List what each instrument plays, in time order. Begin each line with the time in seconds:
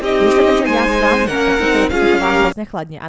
0.00 cello C4, viola D#4, violin G4 D#5
0.65 cello G#3, violin C5 G#5
1.26 cello A#3, viola C#4, violin A#4 F#5
1.59 cello C4, viola D#4
1.89 cello C#4, viola F4, violin G#4 F5
2.21 viola G4, violin A#4